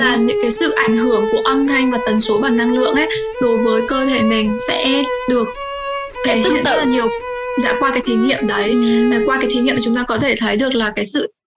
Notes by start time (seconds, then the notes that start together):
0.00 G#4
0.56 A4
1.65 B4
2.23 A4
3.34 B4
3.90 C#5
4.44 B4
5.55 C#5
6.14 B4
6.65 A#4
7.20 B4
8.05 F#4
8.36 G#4